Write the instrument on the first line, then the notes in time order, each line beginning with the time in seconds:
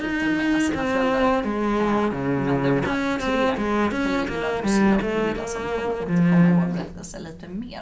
cello
0.00 D#4
0.74 C4
1.44 G#3
2.11 C#3
2.85 C#4
3.19 C4
3.57 G#3
3.91 C#4
4.28 A#3
4.63 G3
5.02 A3
5.35 A#3
6.06 F3